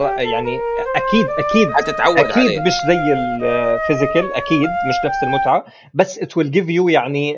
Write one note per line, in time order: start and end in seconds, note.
0.01 0.22 G4
0.23 0.43 A4
0.43 0.85 A#4
0.85 1.27 C5
1.27 1.67 D5
1.67 2.52 D#5
2.55 3.39 F5
3.39 4.21 D#5
4.21 4.63 C#5
4.63 5.05 F5
5.06 5.48 G5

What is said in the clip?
يعني أكيد أكيد حتتعود عليه. أكيد مش زي ال physical أكيد مش نفس المتعة بس it will give you يعني